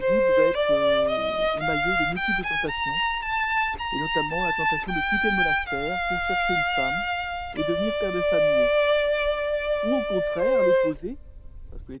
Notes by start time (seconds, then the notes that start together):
0.00 C5
0.54 D5
1.07 D#5
1.60 F5
2.15 G5
2.43 G#5
2.68 A#5
3.22 A5
3.78 A#5
4.30 A5
4.87 G5
5.66 F5
7.56 D5
10.38 C5